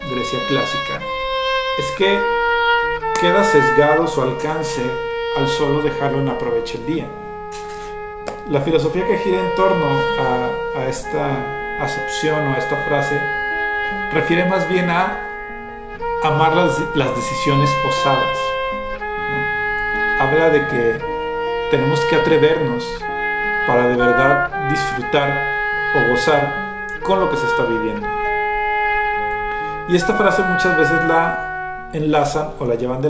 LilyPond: \new Staff \with { instrumentName = "oboe" } { \time 4/4 \tempo 4 = 60 cis''4 c''4 ais'4 a'4 | ais'2. gis'4~ | gis'4 ais'2 gis'4~ | gis'1 |
ais'4 c''2 gis'4~ | gis'4 ais'2 gis'4 | f'8 g'8 gis'2 ais'4 | gis'2 fis'2 | }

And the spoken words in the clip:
Grecia clásica, es que queda sesgado su alcance al solo dejarlo en aprovecha el día. La filosofía que gira en torno a, a esta acepción o esta frase refiere más bien a amar las, las decisiones osadas. Habla de que tenemos que atrevernos para de verdad disfrutar o gozar con lo que se está viviendo. Y esta frase muchas veces la enlazan o la llevan de